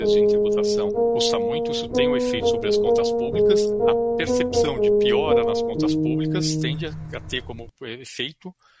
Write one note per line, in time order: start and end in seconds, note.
0.00 0.94 G#3
0.94 1.89 A#3
1.93 2.40 B3
2.41 2.62 A#3
2.62 2.84 G#3
2.84 3.32 A#3
3.32 3.79 G#3
3.79 4.26 A#3
4.26 4.50 B3
4.53 4.76 A#3
4.76 5.24 G#3
5.27 5.74 A#3
5.74 6.69 D#3